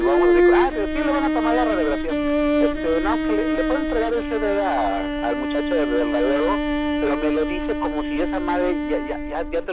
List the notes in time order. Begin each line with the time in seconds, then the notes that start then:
0.00 F4
0.70 D#4
2.09 D4
2.75 D#4
4.14 D4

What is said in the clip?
vamos así, ah, sí le van a tomar la radiografía. Este, no, es que le, le puedo entregar el CD a- al muchacho del, del radiólogo, pero me lo dice como si esa madre ya, ya, ya, ya te